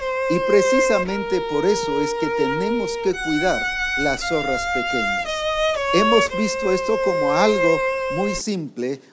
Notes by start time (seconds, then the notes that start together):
0.00 C5
1.06 A#4
3.12 F#5
4.20 F5
5.25 D#5
5.75 C#5
6.29 C5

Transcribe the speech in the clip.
Y precisamente por eso es que tenemos que cuidar las zorras pequeñas. Hemos visto esto como algo muy simple